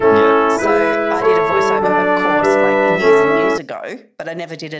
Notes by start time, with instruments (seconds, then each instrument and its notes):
0.00 tuba A3, trombone C#4, horn E4, trumpet A4
0.58 tuba G#3, trombone E4, trumpet B4
1.20 tuba A3, horn A4, trumpet C#5
1.50 tuba G3
1.79 tuba F#3, trombone D4, trumpet D5
2.41 tuba G3, horn B4, trumpet E5
2.99 tuba A3, trombone C#4, horn A4
3.31 horn E4